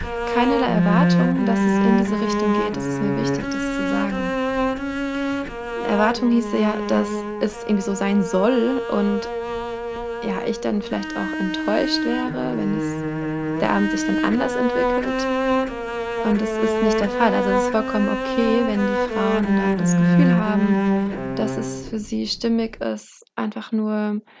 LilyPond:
\new Staff \with { instrumentName = "cello" } { \time 4/4 \tempo 4 = 88 ais4 f4 g4 gis4 | cis4 cis'4 c'4 cis'4 | ais4 gis2 ais4~ | ais1 |
dis'2 dis2 | dis'4 b4 c'4 ais4 | a4 b4 c'4. b8 | a8 g8 f4 g4 c4 | }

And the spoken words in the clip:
keinerlei Erwartungen, dass es in diese Richtung geht. Das ist mir wichtig, das zu sagen. Erwartung hieße ja, dass es irgendwie so sein soll und, ja, ich dann vielleicht auch enttäuscht wäre, wenn es der Abend sich dann anders entwickelt. Und das ist nicht der Fall. Also, es ist vollkommen okay, wenn die Frauen dann das Gefühl haben, dass es für sie stimmig ist, einfach nur 'n